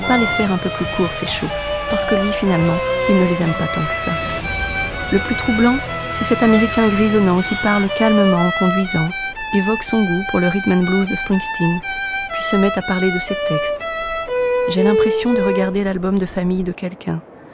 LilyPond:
\new Staff \with { instrumentName = "violin" } { \time 4/4 \tempo 4 = 122 f''4 dis''2 d''4~ | d''4 c''2 e''4~ | e''4 g''4 fis''2 | e''2. fis''4 |
d''4 e''4 fis''8 g''8 a''4 | g''2 fis''8 g''8 a''4 | g''4 e''4 fis''4 d''4 | e''4 b'4 a'4 b'4 | }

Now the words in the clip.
pas les faire un peu plus courts ces shows, parce que lui finalement, il ne les aime pas tant que ça. Le plus troublant, c'est cet Américain grisonnant qui parle calmement en conduisant, évoque son goût pour le rhythm and blues de Springsteen, puis se met à parler de ses textes. J'ai l'impression de regarder l'album de famille de quelqu'un,